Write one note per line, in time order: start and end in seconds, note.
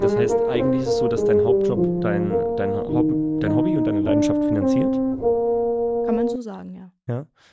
0.00 0.26 G#3
0.29 0.57 A#3
0.58 0.85 C4
0.85 1.14 A#3
1.16 1.45 G#3
1.45 1.74 G3
1.76 2.29 F3
2.29 2.87 A#3
2.88 3.46 D#3
3.46 4.03 D#4
4.06 4.60 D4
4.60 5.17 C4
5.21 6.36 A#3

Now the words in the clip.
Das heißt, eigentlich ist es so, dass dein Hauptjob dein, dein, Hob dein Hobby und deine Leidenschaft finanziert. Kann man so sagen, ja.